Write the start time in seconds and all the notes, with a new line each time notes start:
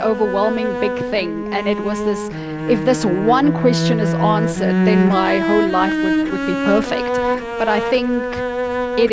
0.00 B3
1.18 G#3
2.31 D#3
3.42 E3
4.55 F#3
5.13 E4
5.69 D#4
6.28 C#4
6.83 B3
7.38 A#3
7.95 B3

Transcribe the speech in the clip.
overwhelming, big thing. And it was this if this one question is answered, then my whole life would, would be perfect. But I think it